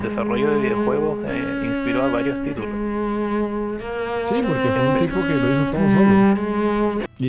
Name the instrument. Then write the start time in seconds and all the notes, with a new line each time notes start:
cello
0.00 G#3
1.27 C#4
2.57 G#3
3.80 A#3
4.43 C4
5.10 C#4
5.76 G3
6.36 G#3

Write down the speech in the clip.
desarrollo de videojuegos eh, inspiró a varios títulos. Sí, porque fue un tipo que lo hizo todo solo. Y